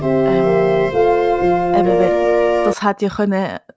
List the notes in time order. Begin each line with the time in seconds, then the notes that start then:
0.00 C4 G4 C5 E5
0.45 A#3
0.92 A3 F4 F5
1.40 F3
1.84 A#3 A#4 D5